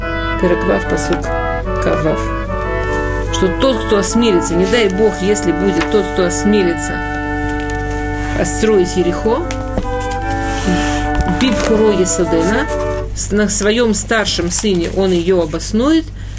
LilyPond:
<<
  \new Staff \with { instrumentName = "flute" } { \time 4/4 \tempo 4 = 147 e''4 cis''4 fis''4 e''4 | d''4 cis''4 d''8 e''8 b'4~ | b'4 cis''4 a'4 e''4 | fis''1~ |
fis''1~ | fis''1 | g''2 fis''2 | d''4 e''2 d''4 | }
  \new Staff \with { instrumentName = "oboe" } { \time 4/4 b'4 a'2 gis'4 | a'8 b'8 cis''8 b'8 a'2 | gis'4 a'4 e'4 a'4~ | a'1~ |
a'1~ | a'1 | b'4 a'2. | b'2 a'2 | }
  \new Staff \with { instrumentName = "clarinet" } { \time 4/4 e'2 d'8 cis'8 b4 | fis'4 e'4 fis'2 | e'2 cis'2 | d'1~ |
d'1~ | d'1~ | d'4 e'4 d'2~ | d'2 cis'4 fis'4 | }
  \new Staff \with { instrumentName = "bassoon" } { \time 4/4 gis4 a4 d4 e4 | fis8 gis8 a8 gis8 fis8 e8 d4 | e4 a4 a,4 a4 | d1~ |
d1~ | d2 d'4 c'4 | b4 cis'4 d'4 d4 | g8 fis8 g8 e8 a4 d4 | }
>>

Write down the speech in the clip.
Переквав посук кавав что тот, кто осмелится, не дай Бог, если будет тот, кто осмелится построить Ерехо, Бибхуро Есадена, на своем старшем сыне он ее обоснует,